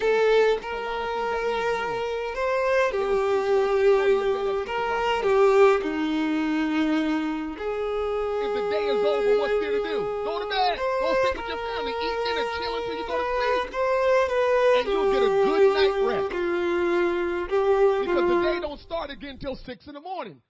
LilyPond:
\new Staff \with { instrumentName = "violin" } { \time 4/4 \tempo 4 = 103 a'4 ais'2. | c''4 g'2. | ais'4 g'4 dis'2~ | dis'4 gis'2.~ |
gis'2~ gis'8 c''4 ais'8~ | ais'2~ ais'8 b'4 c''8~ | c''8 b'4 g'2~ g'8 | f'2 g'4 f'4 | }